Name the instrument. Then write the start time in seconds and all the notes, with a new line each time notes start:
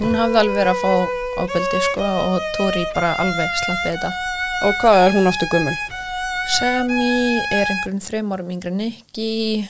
violin
0.00 B4
1.47 C#5
1.98 D#5
2.93 F5
3.93 F#5
4.91 G#5
5.90 F#5
6.88 G#5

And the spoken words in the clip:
Hún hafði alveg verið að fá ábeldi, sko, og Tori bara alveg slappið þetta. Og hvað er hún aftur gummul? Sammy er einhverjum þreim árum yngri en Nicky.